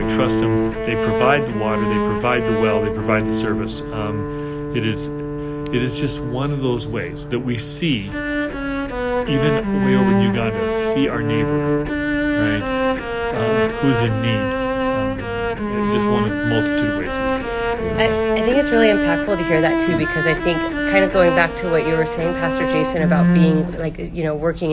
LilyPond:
\new Staff \with { instrumentName = "cello" } { \time 4/4 \tempo 4 = 81 a,4 a4 gis4 a4 | a,4 d2.~ | d2. d'8 cis'8 | b8 a8 g4 a4 d4 |
d'4 c'8 ais8 a8 ais8 c'4~ | c'8 ais8 gis4 d'4 c'8 ais8 | a4 d'4 e'4 f'8 e'8 | d'8 c'8 ais4 c'4 f4 | }